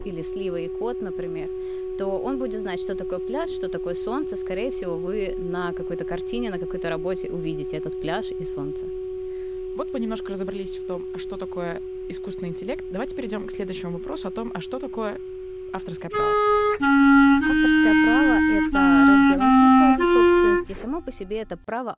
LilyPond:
\new Staff \with { instrumentName = "clarinet" } { \time 4/4 \tempo 4 = 93 fis'1~ | fis'1~ | fis'1~ | fis'1~ |
fis'1~ | fis'1~ | fis'4 gis'4 cis'4 dis'4~ | dis'4 cis'4 c'4 f'4 | }